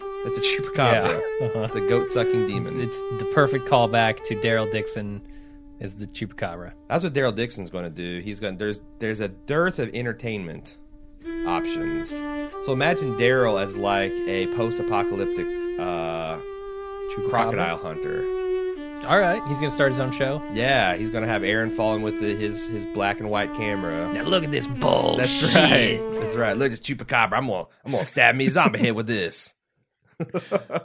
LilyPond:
\new Staff \with { instrumentName = "viola" } { \time 4/4 \tempo 4 = 72 g'4 a'4 g'8 fis'8 g'4~ | g'4 a'4 d'2~ | d'1~ | d'4. e'4 d'8 g'4~ |
g'8 f'2. g'8~ | g'4. fis'4 d'4.~ | d'4 e'2. | d'4. cis'16 b16 cis'4 a4 | }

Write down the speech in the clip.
It's a chupacabra. Yeah. Uh-huh. It's a goat sucking demon. It's the perfect callback to Daryl Dixon as the chupacabra. That's what Daryl Dixon's going to do. He's going. There's there's a dearth of entertainment options. So imagine Daryl as like a post apocalyptic uh, crocodile hunter. All right, he's gonna start his own show. Yeah, he's going to have Aaron falling with the, his his black and white camera. Now look at this bull. That's right. That's right. Look, it's chupacabra. I'm gonna I'm gonna stab me a zombie head with this.